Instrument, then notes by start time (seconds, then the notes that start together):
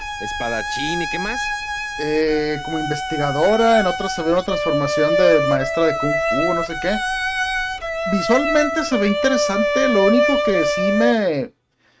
violin
0.00 G#5
2.27 F#5
4.47 D5
5.59 E5
6.69 F#5
7.81 E5
8.91 D5